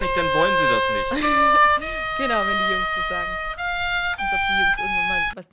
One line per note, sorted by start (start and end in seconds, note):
0.00 1.17 C5
1.21 1.80 D5
1.80 3.57 D#5
3.57 4.16 F5
4.17 4.76 G5
4.76 5.33 G#5